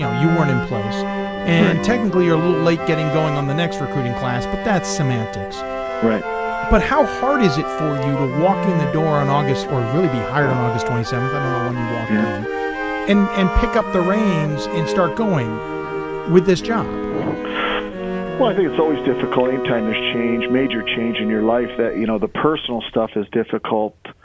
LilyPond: <<
  \new Staff \with { instrumentName = "clarinet" } { \time 4/4 \tempo 4 = 87 f''4 d''2 c''4 | e''4 d''2. | e''4 f''4 g''8 f''8 e''4 | d''2 e''4 f''4 |
g''4 gis''4 g''4 f''4 | dis''8 d''8 c''4 ais'2 | gis'4 b'4 cis''4 dis''4~ | dis''1 | }
  \new Staff \with { instrumentName = "viola" } { \time 4/4 c''2 b'4 g'4 | c''4 b'2. | c''2 d''4. c''8~ | c''4 b'4 c''2 |
d''4 c''4 ais'8 c''8 d''4 | dis''4 gis'4 g'2 | dis'2 fis'2~ | fis'1 | }
  \new Staff \with { instrumentName = "saxophone" } { \time 4/4 gis'4 g'4. f'8 e'4 | g'1~ | g'4 a'4 g'4. a'16 ais'16 | a'4 g'2 a'4 |
g'8 f'8 dis'8 f'8 g'8 gis'8 ais'4~ | ais'4 dis'2. | b2 ais4 b4~ | b1 | }
  \new Staff \with { instrumentName = "cello" } { \time 4/4 f4 g4 g,4 c4 | c'4 g2. | c'8 b8 a4 b4 c'4 | f4 g4 c'8 b8 a4 |
b4 c'8 d'8 dis'4 gis4 | g4 gis4 dis2 | gis,4 gis4 fis8 e8 dis8 cis8 | b,1 | }
>>